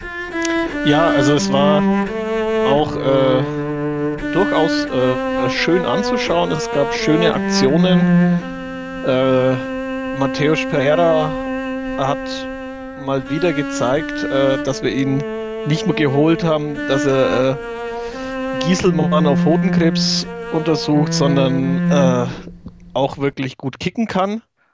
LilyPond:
\new Staff \with { instrumentName = "cello" } { \time 4/4 \tempo 4 = 86 f'8 e'8 d'4 g4 a4 | d2 d'4 c'4 | b4 ais4 a8 g8 f4 | c'1~ |
c'2. cis'4 | d'4 a2. | d'8 c'8 ais4 c'4 f4~ | f4 ais4 e4 f4 | }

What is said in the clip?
Ja, also es war auch äh, durchaus äh, schön anzuschauen. Es gab schöne Aktionen. Äh, Matthäus Pereira hat mal wieder gezeigt, äh, dass wir ihn nicht nur geholt haben, dass er äh, Gieselmann auf Hodenkrebs untersucht, sondern äh, auch wirklich gut kicken kann.